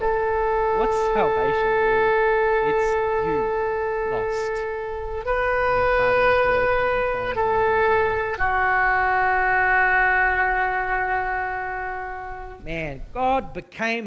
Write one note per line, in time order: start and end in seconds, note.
0.00 5.24 A4
5.24 7.35 B4
7.35 8.37 A4
8.37 12.58 F#4